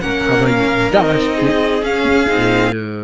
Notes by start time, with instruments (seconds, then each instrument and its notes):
0.00 cello A#3, viola C#4, violin A#4 F#5
0.45 violin F5
0.90 cello C4, viola D#4, violin D#5
1.35 violin G#4
1.82 cello C#4, viola C#4, violin F5
2.26 cello C4, viola D#4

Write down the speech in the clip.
Il travaille d'arrache-pied. Et